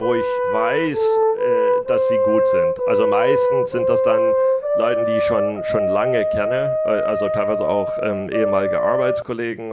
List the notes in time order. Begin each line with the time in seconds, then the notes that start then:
0.00 B4
0.92 A4
1.36 B4
1.85 C5
2.77 B4
3.70 C5
4.62 D5
5.55 D#5
8.32 D5